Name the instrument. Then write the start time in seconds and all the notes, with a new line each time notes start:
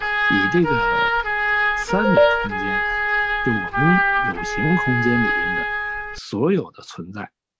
oboe
0.00 G#4
0.64 A#4
1.24 G#4
1.87 A#4
2.49 G#4
3.72 G4
4.35 G#4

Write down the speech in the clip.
以这个三维空间，就我们有形空间里边的所有的存在，